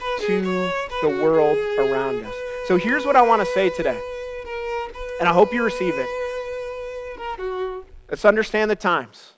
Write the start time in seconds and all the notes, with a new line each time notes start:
0.00 B4
0.20 G#4
0.44 C#5
0.90 B4
1.07 F#4
1.33 G#4
2.23 B4
4.44 A#4
4.93 B4
7.17 A#4
7.38 F#4